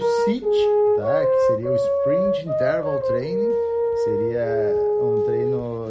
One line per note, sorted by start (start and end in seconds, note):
0.00 0.39 A#4
0.41 1.02 G#4
1.02 1.19 C#5
1.19 1.59 C5
1.62 2.42 C#5
2.46 2.82 D#5
2.82 3.01 C#5
3.01 3.21 C5
3.21 4.41 A#4
4.41 5.62 G#4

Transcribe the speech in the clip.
SIT, tá? que seria o Sprint Interval Training, seria um treino